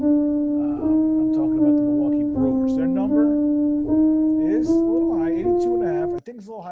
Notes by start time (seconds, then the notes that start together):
0.00 D4
0.80 D#4
1.57 D4
2.34 C4
3.08 D4
3.87 D#4
4.65 E4
5.43 F4